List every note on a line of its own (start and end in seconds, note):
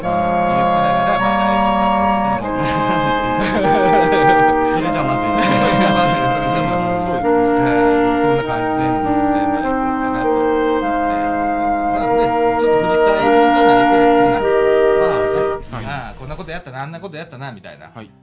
0.00 1.19 F3
0.00 1.20 G#3
0.00 2.42 C#5
0.00 1.18 F5
1.18 2.39 G3
1.18 2.40 A#3
1.18 2.38 A#5
2.39 3.60 G#3
2.39 7.20 D#4
2.39 3.62 C5
2.39 3.59 G#5
3.61 4.81 A#3
3.61 4.79 G4
3.61 4.82 G5
4.79 5.42 G#3
4.79 7.19 C5
4.79 8.41 F5
5.42 6.02 G3
6.04 6.61 G#3
6.61 7.21 F3
7.21 8.41 A#3
7.21 8.38 D4
7.21 9.63 A#4
8.38 13.18 D#4
8.38 9.01 D#4
8.38 10.81 G5
9.03 9.62 D4
9.62 10.22 C4
9.62 12.00 C5
10.22 10.82 A#3
10.81 12.02 G#3
10.81 12.61 F5
12.00 14.37 A#3
12.00 15.60 A#4
12.63 13.21 D#5
13.20 14.40 D4
13.20 14.39 F5
14.37 15.57 D#3
14.37 15.61 G4
14.37 15.59 D#5